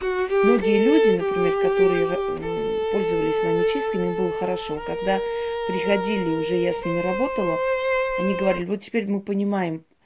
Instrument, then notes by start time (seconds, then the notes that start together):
violin
0.01 F#4
0.29 G4
0.61 A4
1.19 G4
2.42 A4
4.77 A#4
6.82 C5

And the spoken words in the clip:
Многие люди, например, которые пользовались моими чистками, им было хорошо. Когда приходили, уже я с ними работала, они говорили, вот теперь мы понимаем,